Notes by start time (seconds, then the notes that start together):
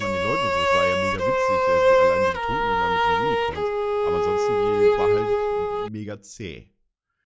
0.00 C#5
1.18 C5
2.34 A#4
3.55 G#4